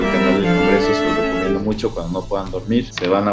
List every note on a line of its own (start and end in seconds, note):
0.00 0.40 G3
0.00 0.18 A#3
0.00 0.42 A#4
0.00 0.41 E5
0.18 0.38 C4
0.40 0.60 F3
0.40 1.20 D4
0.40 1.41 A4
0.40 0.82 F5
0.61 0.81 G3
0.82 1.63 A3
0.82 1.62 E5
1.20 1.60 C#4
1.41 1.61 G4